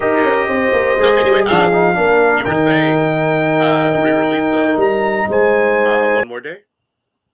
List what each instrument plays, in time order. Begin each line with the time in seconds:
0.00 tuba D#4, trombone G4, horn A#4, trumpet D#5
0.23 tuba C#4
0.47 tuba C4, horn C5
0.72 tuba A#3
0.97 tuba G#3, trombone G#4
1.23 tuba G3
1.44 tuba F3, trombone D4, horn G#4, trumpet F5
1.71 trombone D#4
1.95 tuba A#3, trombone D4, horn A#4
2.44 tuba D#3, trombone D#4, trumpet G5
3.94 tuba D#4
4.76 tuba G3, trumpet A#5
5.28 tuba G#3, horn C5, trumpet G#5